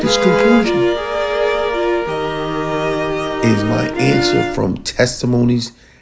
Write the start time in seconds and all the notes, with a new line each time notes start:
0.00 G#3 G#4 B4 F5
0.62 A#3 F4 A#4 D5
0.95 G#4
1.73 F4
2.06 D#3 G4 D#5
3.31 D#4
3.93 D4 F4 F5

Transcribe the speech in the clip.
this conclusion? Is my answer from testimonies